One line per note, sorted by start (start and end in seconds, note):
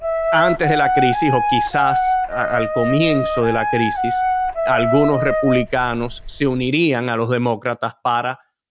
0.00 0.57 E5
0.60 1.12 F#5
1.12 1.69 G#5
1.71 2.27 F#5
2.28 3.41 D#5
3.41 3.95 G#5
3.95 4.52 F#5
4.54 5.10 E5
5.10 5.66 D#5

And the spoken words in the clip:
antes de la crisis o quizás al comienzo de la crisis, algunos republicanos se unirían a los demócratas para